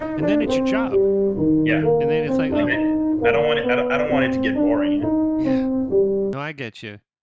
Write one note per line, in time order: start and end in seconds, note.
0.00 0.20 D#4
0.21 0.44 D4
0.48 0.90 C4
0.90 1.36 G3
1.37 1.82 D#3
1.82 2.27 A#3
2.28 2.50 C4
2.51 2.72 D4
2.72 3.17 D#4
3.21 3.63 A#3
3.63 4.08 B3
4.10 4.55 C4
4.55 5.00 D4
5.02 5.44 D#4
5.44 5.89 C4
5.90 6.33 G3